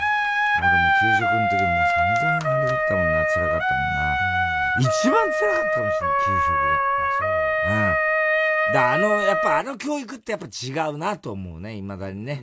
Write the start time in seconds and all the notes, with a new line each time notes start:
0.00 G#5
0.61 G5
1.21 F5
2.43 D#5
3.59 F#5
4.84 D#5
6.01 C#5
7.21 D#5